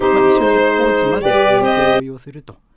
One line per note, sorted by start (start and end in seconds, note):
0.00 0.39 C4
0.00 1.18 D#4
0.00 0.40 G4
0.00 1.21 C5
0.40 1.20 G#3
0.40 1.20 C5
1.20 1.60 G3
1.20 2.00 G4
1.20 1.61 B4
1.20 1.61 D5
1.60 2.00 C4
1.60 2.00 C5
1.60 2.00 D#5